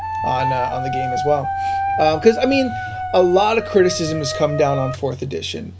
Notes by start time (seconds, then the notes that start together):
0.00 A5
0.69 F#5
1.41 G5
2.12 F#5
3.55 D#5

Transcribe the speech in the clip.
on uh, on the game as well because i mean a lot of criticism has come down on fourth edition.